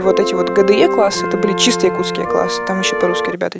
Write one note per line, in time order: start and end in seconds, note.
0.00 0.56 A3
0.00 1.11 C4
0.00 0.56 F4
0.00 2.23 C5
0.56 1.12 G3
0.56 1.12 G4
1.12 2.24 F3
1.12 3.34 F4
1.12 2.23 A4
2.23 3.34 A#3
2.23 2.80 A#4
2.23 3.34 D5
2.80 3.34 A4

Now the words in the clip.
вот эти вот ГДЕ классы, это были чисто якутские классы. Там еще по-русски ребята